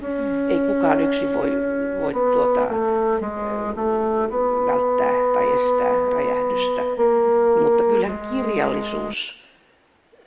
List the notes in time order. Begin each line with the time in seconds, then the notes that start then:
0.00 C#4
2.12 B3
2.68 A3
3.20 G#3
3.75 A3
4.29 B3
6.96 A#3
8.06 G#3